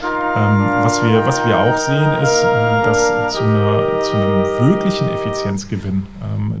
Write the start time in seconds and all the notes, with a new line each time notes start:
0.00 D#4 F4 A#4 F5
0.56 D4
1.11 D#4 G5
1.67 D#4
2.21 A#3 F5
2.81 D4
3.31 D#3 G4 D#5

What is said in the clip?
Ähm, was, wir, was wir auch sehen, ist, ähm, dass zu, einer, zu einem wirklichen Effizienzgewinn ähm,